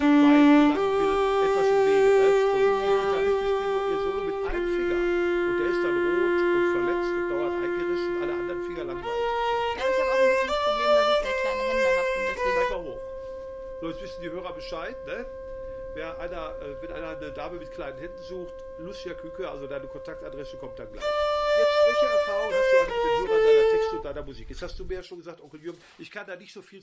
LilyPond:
\new Staff \with { instrumentName = "violin" } { \time 4/4 \tempo 4 = 80 d'4 g'2.~ | g'2 f'2~ | f'1 | ais'4 c''4 d''4 c''4~ |
c''8 b'8 c''2.~ | c''1~ | c''1 | d''2 c''8 ais'8 a'4 | }